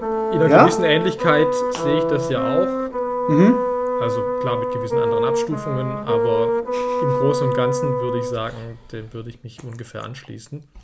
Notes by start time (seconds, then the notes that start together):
0.00 A3
1.17 B3
1.75 E3
2.33 C4
2.91 B3
4.89 A#3
5.50 G#3
6.06 A#3
6.64 B3